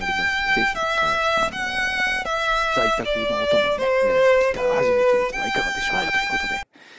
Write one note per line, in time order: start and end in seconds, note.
0.00 0.74 G5
0.74 1.50 E5
1.52 2.24 F#5
2.24 3.00 E5
3.04 3.78 D5
3.78 4.54 C5
4.56 5.32 B4
5.32 6.63 G5